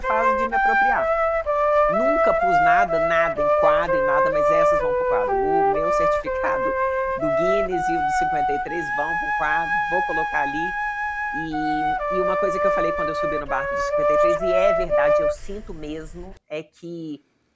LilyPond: \new Staff \with { instrumentName = "flute" } { \time 4/4 \tempo 4 = 125 c''4 g''4 e''4 d''4 | e''4 f''4 e''4 d''4 | c''4 d''4 b'4 g'4 | d''4 c''2 e''4 |
fis''2 gis''2~ | gis''1 | fis''4 d''2. | cis''4 d''4 e''4 d''4 | }